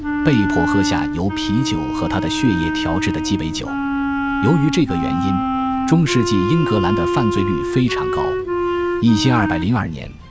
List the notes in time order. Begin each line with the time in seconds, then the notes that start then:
0.00 D4
1.27 D#4
3.64 C#4
4.84 C4
6.04 F4
7.84 F#4
8.44 F4
9.03 D#4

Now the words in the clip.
被迫喝下由啤酒和他的血液调制的鸡尾酒。由于这个原因，中世纪英格兰的犯罪率非常高。一千二百零二年，